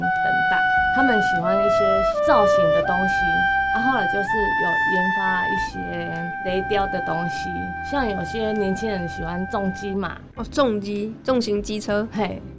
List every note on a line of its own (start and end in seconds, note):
0.00 1.42 F#5
1.42 2.13 E5
2.13 2.83 D5
2.83 4.26 G5
4.26 5.69 A5
5.69 9.96 G5